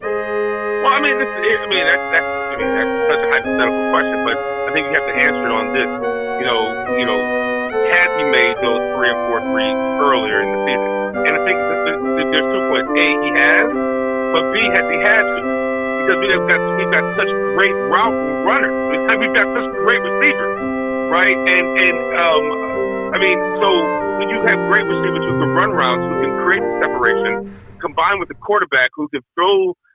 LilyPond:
<<
  \new Staff \with { instrumentName = "trumpet" } { \time 4/4 \tempo 4 = 70 dis''2 f''4 g''4 | gis''4 f''2 fis''4 | dis''4 fis''4 g''2~ | g''4 f''4 e''4 d''4 |
e''4 f''4 e''4 d''4~ | d''4 e''2 d''4 | e''2. d''8 c''8 | ais'2 a'4 g'8 a'16 ais'16 | }
  \new Staff \with { instrumentName = "horn" } { \time 4/4 c''2 cis''2 | dis''4 cis''2. | b'4 c''4 d''4 c''4 | b'4 d''4 c''4 a'8 b'8 |
c''4 d''4 c''2 | b'4 c''2 b'4 | c''2~ c''8 ais'8 a'4 | g'2 f'2 | }
  \new Staff \with { instrumentName = "trombone" } { \time 4/4 gis'2. ais'4 | gis'2. fis'4~ | fis'4 a'4 g'8 f'8 e'4 | d'4 g'2 f'4 |
g'2. a'4 | g'1~ | g'2 c'4 d'4~ | d'4 c'2 d'8 ais8 | }
  \new Staff \with { instrumentName = "tuba" } { \time 4/4 gis2 cis'4 c'8 ais8 | c'4 cis'4 b4 ais4 | b4 a4 b4 c'4 | g4 b4 c'4 d'4 |
c'4 b4 c'4 f4 | g4 c'2 g4 | c'4. b8 a8 g8 fis4 | g8 f8 e8 c8 f8 g8 ais8 g8 | }
>>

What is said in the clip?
Well, I mean, this is, I mean that's that's I mean that's such a hypothetical question, but I think you have to answer it on this. You know, you know, has he made those three and fourth reads earlier in the season? And I think th- th- there's two points. A, he has, but B, has he had to? Because we have got we've got such great route runners. We've got such great receivers, right? And and um, I mean, so when you have great receivers who can run routes, who can create the separation, combined with the quarterback who can throw